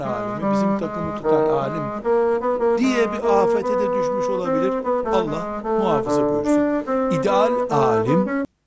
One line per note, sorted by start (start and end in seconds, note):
0.04 0.40 G#3
0.40 0.80 G3
0.80 1.20 G#3
1.22 1.60 D#3
1.60 2.01 G#3
2.03 2.40 A#3
2.40 2.58 B3
2.58 2.78 A#3
2.82 3.21 G#3
3.21 3.61 A#3
3.61 4.41 B3
4.43 4.83 C4
4.83 5.03 B3
5.04 5.24 A3
5.25 5.62 G#3
5.62 6.03 A3
6.04 6.43 D3
6.43 6.83 D4
6.85 7.26 C4
7.26 7.66 B3
7.69 8.05 A3
8.05 8.25 B3
8.25 8.45 C#4